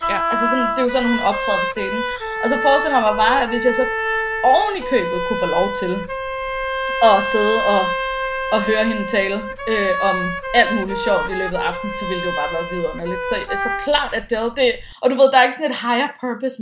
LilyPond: \new Staff \with { instrumentName = "oboe" } { \time 4/4 \tempo 4 = 138 e'2 b'4 c''4 | b'4 a'2 b'4 | a'2. b'4~ | b'2 c''2~ |
c''1~ | c''2 cis''2 | c''4 ais'4 gis'8 ais'8 c''4~ | c''2 b'4 g'4 | }